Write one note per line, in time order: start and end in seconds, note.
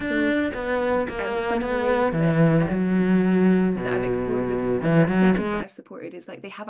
0.00 0.51 D4
0.54 1.07 B3
1.09 1.61 A#3
1.61 2.12 B3
2.12 2.66 E3
2.69 3.76 F#3
3.76 4.81 B2
4.81 5.07 E3
5.07 5.34 F#3
5.37 5.63 G#3